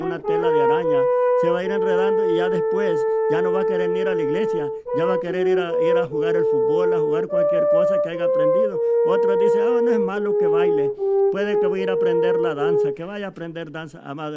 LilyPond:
\new Staff \with { instrumentName = "horn" } { \time 4/4 \tempo 4 = 148 fis'8 gis'8 ais'4 b'2 | a'1~ | a'1 | b'4 fis'4 b'4 a'4~ |
a'2 d''2 | c''4. ais'2~ ais'8~ | ais'4 gis'2 g'4 | gis'4 ais'2 gis'4 | }